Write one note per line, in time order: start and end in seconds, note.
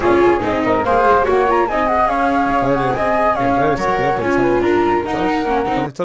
0.00 0.39 C#4
0.00 0.39 F4
0.00 0.62 G#4
0.00 0.41 C#5
0.39 0.84 C4
0.39 0.81 D#4
0.39 0.84 D#5
0.64 0.85 A#4
0.84 1.05 A#3
0.84 1.24 G#4
0.84 1.24 C5
0.84 1.26 F5
1.05 1.26 G#3
1.24 1.69 A#3
1.24 1.45 F#4
1.24 1.66 C#5
1.24 1.50 F#5
1.48 1.69 F4
1.48 1.67 A#5
1.67 2.06 C4
1.67 1.86 D#4
1.67 2.10 D#5
1.67 1.87 G#5
1.86 3.75 G#4
1.86 2.07 F#5
2.06 2.90 C#4
2.06 2.93 C#5
2.06 2.70 F5
2.73 2.94 F#5
2.94 3.35 C4
2.94 3.35 D#5
2.94 3.35 G#5
3.35 3.76 C#4
3.35 4.40 C#5
3.35 3.77 F5
3.76 4.17 F#3
3.76 4.20 A#4
3.76 4.19 F#5
4.19 4.61 C#4
4.19 5.05 F4
4.19 4.61 G#5
4.40 4.61 B4
4.61 5.03 D4
4.61 5.87 A#4
4.61 5.04 A#5
5.04 5.47 D#4
5.04 5.45 D#4
5.04 5.87 F#5
5.45 5.66 A#3
5.45 5.65 C#4
5.65 5.87 C4
5.65 5.86 D#4